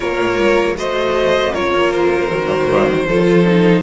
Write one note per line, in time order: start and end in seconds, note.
0.00 0.75 A#3
0.00 0.76 F4
0.00 0.75 A#4
0.00 0.76 C#5
0.75 1.52 A3
0.75 1.53 F#4
0.75 1.52 C5
0.75 1.54 D#5
1.52 2.31 A#3
1.52 2.29 F4
1.52 3.06 A#4
1.52 1.91 C#5
1.91 3.81 C5
2.29 3.07 D#3
2.29 3.06 F#4
3.07 3.81 F3
3.07 3.45 F4
3.07 3.81 A4
3.45 3.81 D#4